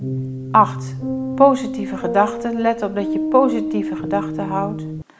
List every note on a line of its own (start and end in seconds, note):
0.00 1.00 C3
1.00 1.99 C4
1.99 2.98 A#3
2.98 3.98 D#4
4.00 5.00 D#3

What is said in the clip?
8 positieve gedachten. Let op dat je positieve gedachten houdt.